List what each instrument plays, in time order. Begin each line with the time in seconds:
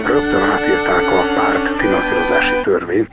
0.00 viola D4, cello D4, violin F#5
0.07 violin A4
0.94 cello C#4
1.77 cello B3, violin B4 G5